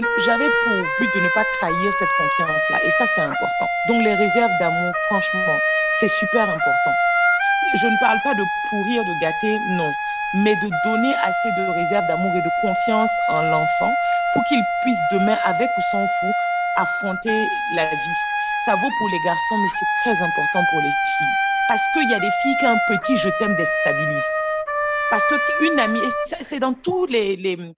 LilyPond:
\new Staff \with { instrumentName = "trumpet" } { \time 4/4 \tempo 4 = 73 ais'4 c''4 cis''4 dis''4 | f''2 dis''2 | f''4 g''4 gis''2~ | gis''4 f''2.~ |
f''1~ | f''4 gis''2 ais''4 | gis''4 g''2 f''4 | dis''2 d''2 | }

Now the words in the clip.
j'avais pour but de ne pas trahir cette confiance-là. Et ça, c'est important. Donc, les réserves d'amour, franchement, c'est super important. Je ne parle pas de pourrir, de gâter, non, mais de donner assez de réserves d'amour et de confiance en l'enfant pour qu'il puisse demain, avec ou sans fou, affronter la vie. Ça vaut pour les garçons, mais c'est très important pour les filles. Parce qu'il y a des filles qu'un petit je t'aime déstabilise. Parce que une amie, c'est dans tous les, les,